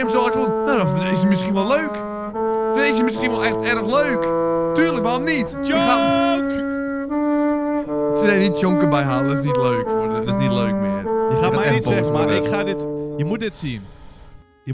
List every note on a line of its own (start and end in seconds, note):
0.00 0.78 A3
0.78 1.53 F#3
1.53 2.32 G#3
2.32 3.11 A3
3.13 3.92 A2
3.92 5.50 E3
5.50 7.08 C#4
7.08 7.85 D4
7.85 8.64 D3
8.66 9.04 D4
9.04 9.43 C#4
9.45 9.83 B3
9.83 10.23 A3
10.25 11.02 G3
11.02 11.80 A3
11.80 13.38 D3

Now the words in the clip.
hem zo hard voelt, nou, dan is het misschien wel leuk. Dan is het misschien wel echt erg leuk. Tuurlijk, waarom niet? Je Joke! Nee, niet chonken bijhalen. Dat is niet leuk. Voor de- dat is niet leuk meer. Je gaat mij niet zeggen, maar ik ga dit... Je moet dit zien. Je